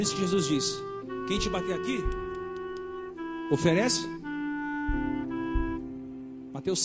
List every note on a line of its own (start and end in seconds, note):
0.02 1.06 G4
1.06 3.14 F#4
3.14 4.20 E4
4.21 5.26 D4
5.27 5.80 E4